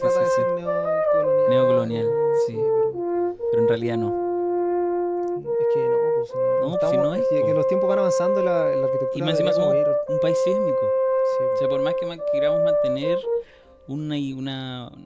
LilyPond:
\new Staff \with { instrumentName = "horn" } { \time 4/4 \tempo 4 = 143 c''4. d''8 dis''8 d''8 c''4~ | c''8 ais'4. a'4 f'4 | ais'4 f'2.~ | f'4 ais'2 c''4 |
d''4 c''2.~ | c''2 d''2 | c''1~ | c''4 d''2 c''8 ais'8 | }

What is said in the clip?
trata sí, de ser neocolonial. Neocolonial, como- sí. pero Pero en realidad no. es que no, pues si no, No, pues, si estamos, no es, que, que los tiempos van avanzando y la, la Y arquitectura más encima como somos ir- un país sísmico. sí, po. O sea, por más que más queramos mantener una y una.